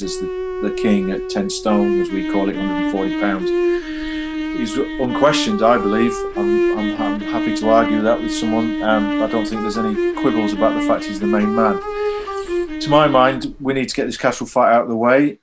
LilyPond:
\new Staff \with { instrumentName = "viola" } { \time 4/4 \tempo 4 = 142 fis'1 | f'4 dis'4 d'4 dis'4 | f'4 dis'2. | d'4 g'2 f'4 |
dis'8 d'8 dis'4 d'4 dis'4~ | dis'4 d'4 dis'8 gis'8 g'8 f'8 | dis'4 d'4 dis'8 f'8 g'4 | gis'4 g'8 f'8 dis'2 | }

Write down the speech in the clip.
as the the king at 10 stone, as we call it, 140 pounds, he's unquestioned. I believe. I'm, I'm, I'm happy to argue that with someone. Um, I don't think there's any quibbles about the fact he's the main man. To my mind, we need to get this Catterall fight out of the way.